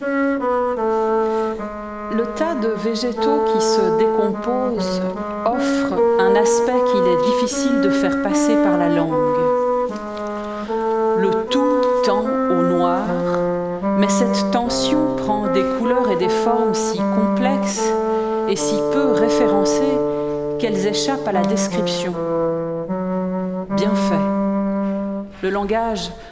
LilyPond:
\new Staff \with { instrumentName = "bassoon" } { \time 4/4 \tempo 4 = 76 cis'8 b8 a4 gis2 | a4. gis8 fis8 gis8 cis'8 ais8~ | ais8 b4 cis'4 d'4 b8~ | b8 gis4 a4 b4 c'8~ |
c'8 f4 g4 c4 c'8 | b8 a4 g4 a4 d8~ | d2. g8 f8 | e4 fis4 g2 | }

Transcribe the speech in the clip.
le tas de végétaux qui se décomposent offre un aspect qu'il est difficile de faire passer par la langue. Le tout tend au noir, mais cette tension prend des couleurs et des formes si complexes et si peu référencées qu'elles échappent à la description. Bien fait Le langage